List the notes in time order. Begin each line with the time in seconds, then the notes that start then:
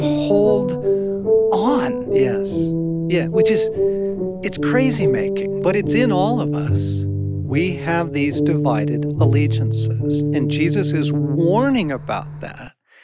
0.00 D4
0.44 B3
0.82 G3
1.25 A3
1.64 B3
2.09 G3
2.51 E3
3.32 A3
3.75 G3
4.18 F#3
4.55 D3
4.98 G3
5.84 D3
6.66 G2
7.47 C#3
8.33 D3
9.16 A2
9.99 D3